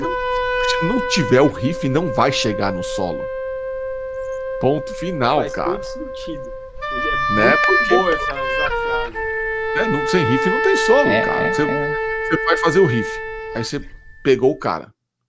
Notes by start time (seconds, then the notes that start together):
0.00 B4
1.52 C5
6.81 D5
8.34 C5
8.69 A#4
9.14 A4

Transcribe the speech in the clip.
não, se não tiver o riff, não vai chegar no solo. Ponto final, Faz cara. Faz sentido. É né? Porque, boa essa, essa frase. Né? Não, sem riff não tem solo, é, cara. É, você, é. você vai fazer o riff. Aí você pegou o cara.